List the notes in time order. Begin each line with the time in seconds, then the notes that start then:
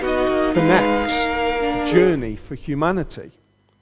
0.00 B3 D#4 F#4 D#5
0.27 A#3
0.54 G#3 B4 F5
1.07 A#3 A#4
1.59 D4
1.88 G#4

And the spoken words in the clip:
the next journey for humanity.